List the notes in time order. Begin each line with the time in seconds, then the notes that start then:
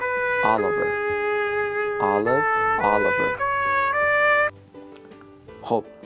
0.00 B4
0.57 G#4
2.25 A4
2.80 B4
3.38 C#5
3.93 D5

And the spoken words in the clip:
آلیور آلیو آلیور خب